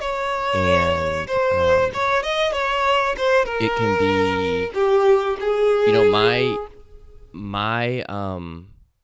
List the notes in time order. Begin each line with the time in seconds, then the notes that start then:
0.00 C#5
1.27 C5
1.93 C#5
2.22 D#5
2.52 C#5
3.17 C5
3.45 A#4
4.74 G4
5.40 G#4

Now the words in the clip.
And um, it can be you know my my um